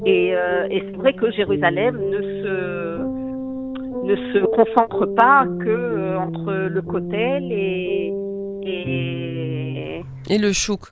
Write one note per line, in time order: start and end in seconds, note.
0.00 0.47 A3
0.47 0.96 G3
0.96 1.45 F#3
1.46 1.95 D3
1.97 2.95 G3
2.96 3.91 C4
3.91 4.39 B3
4.39 4.88 A3
4.91 5.38 G3
5.38 5.87 F3
5.87 6.85 E3
6.86 7.84 F3
7.85 8.83 G3
8.84 9.83 C3